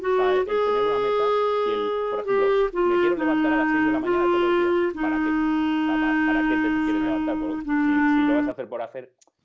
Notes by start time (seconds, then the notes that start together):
0.00 F#4
0.45 G#4
2.25 G4
2.72 F4
3.15 D#4
4.03 F4
4.94 D#4
7.64 D4